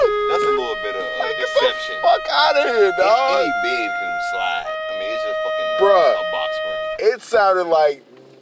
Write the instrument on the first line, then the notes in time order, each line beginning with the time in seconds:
clarinet
0.02 G#4
0.58 D#5
2.33 F5
4.64 D#5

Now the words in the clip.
That's a little bit of uh, Like, get deception. the fuck out of here, dog. any bed can slide. I mean, it's just fucking Bruh. a box spring. It sounded like